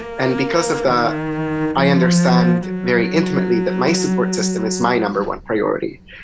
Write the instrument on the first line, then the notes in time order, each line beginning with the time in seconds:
cello
0.00 A#3
0.88 D#3
1.76 F3
2.61 F#3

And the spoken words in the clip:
And because of that, I understand very intimately that my support system is my number one priority.